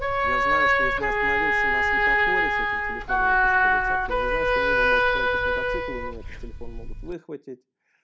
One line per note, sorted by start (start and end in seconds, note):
0.00 1.00 C#5
1.00 3.04 G#4
3.07 4.09 F#4
4.09 6.12 B4